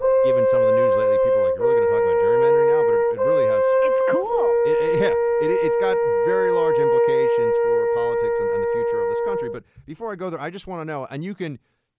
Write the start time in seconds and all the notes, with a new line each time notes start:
0.00 C5
1.59 A#4
3.17 C5
4.28 A#4